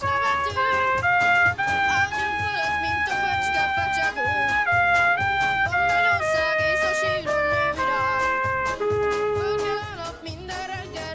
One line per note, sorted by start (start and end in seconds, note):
0.00 0.52 C#5
0.55 1.02 C5
1.02 1.54 F5
1.57 2.09 G5
2.10 3.09 G#5
3.09 4.13 G5
4.14 4.66 G#5
4.66 5.17 F5
5.17 5.68 G5
5.71 6.19 F5
6.19 7.22 D#5
7.25 7.77 D5
7.77 8.79 C5
8.79 9.83 G#4